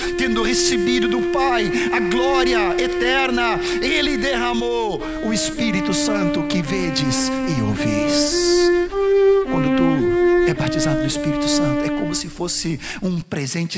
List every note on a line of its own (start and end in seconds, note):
0.00 4.99 F4
4.99 5.55 D#4
5.56 6.64 D4
6.64 7.75 C4
7.77 8.31 D4
8.31 8.86 F4
8.90 9.45 G4
9.45 9.99 C4
9.99 10.55 F4
10.56 11.11 D#4
11.13 12.24 D4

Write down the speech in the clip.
tendo recebido do Pai a glória eterna, Ele derramou o Espírito Santo que vedes e ouvis. Quando tu é batizado no Espírito Santo, é como se fosse um presente